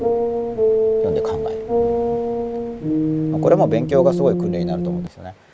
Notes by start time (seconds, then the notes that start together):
0.00 A#3
0.55 A3
1.67 A#3
2.80 D#3
3.91 F3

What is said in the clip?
読んで考える、まあ、これも勉強がすごい訓練になると思うんですよね。